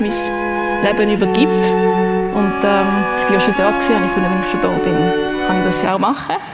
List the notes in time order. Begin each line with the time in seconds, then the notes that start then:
0.00 G#3 F4 B4 G#5
1.15 F#3 F#4 A4 A5
2.33 C#4 D5 G#5
2.93 B3
3.53 C#4 F4 C#5
4.13 D4
4.69 F#4 A4 F#5
5.32 B4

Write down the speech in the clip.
mein Leben übergib. Und ähm, ich bin ja schon dort gewesen, und ich fand, wenn ich schon da bin, kann ich das ja auch machen.